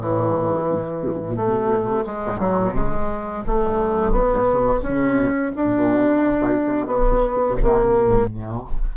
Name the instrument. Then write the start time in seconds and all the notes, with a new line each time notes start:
bassoon
0.01 E3
1.35 A3
2.06 G#3
2.39 F#3
2.75 G#3
3.47 A3
4.11 B3
4.82 C#4
5.55 D4
6.86 B3
7.62 A#3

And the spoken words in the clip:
ještě uvidím, jak ho strávím. Já jsem vlastně volno tady ten rok ještě pořádně neměl.